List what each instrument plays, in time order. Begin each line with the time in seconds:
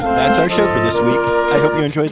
0.00 bassoon A3, clarinet C4, oboe C5, flute F5
0.45 bassoon F3, clarinet F4, oboe A4, flute D#5
0.92 bassoon A#3, oboe A#4, flute D5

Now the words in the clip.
that's our show for this week. I hope you enjoyed